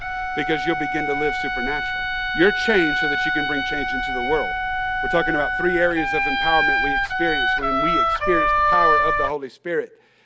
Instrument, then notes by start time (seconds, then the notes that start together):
oboe
0.00 F#5
5.95 G5
7.09 F#5
7.62 E5
8.20 D5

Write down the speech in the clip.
because you'll begin to live supernaturally. You're changed so that you can bring change into the world. We're talking about three areas of empowerment we experience when we experience the power of the Holy Spirit.